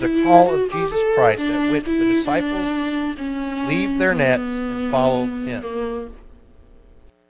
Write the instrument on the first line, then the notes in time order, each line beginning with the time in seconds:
viola
0.00 E4
0.46 F#4
0.71 G4
0.91 A4
1.37 D4
1.86 E4
2.24 D4
3.17 C#4
4.09 B3
5.62 A#3